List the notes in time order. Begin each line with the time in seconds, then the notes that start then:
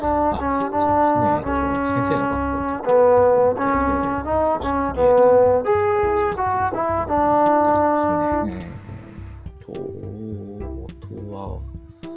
0.00 D4
0.39 C#4
0.71 D4
1.42 C#4
2.85 B3
3.57 C#4
4.24 D#4
4.62 C#4
4.94 B3
5.64 G#4
6.37 F#4
6.74 E4
7.07 D4